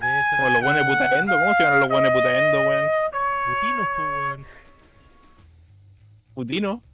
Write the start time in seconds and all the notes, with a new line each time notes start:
0.00 G#5
0.61 F#5
1.26 F5
1.89 D#5
3.12 C#5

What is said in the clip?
debe ser. Como los buenos de putaendo, ¿cómo se llaman los buenos de putaendo, weón? Putinos, po, weón. Putinos,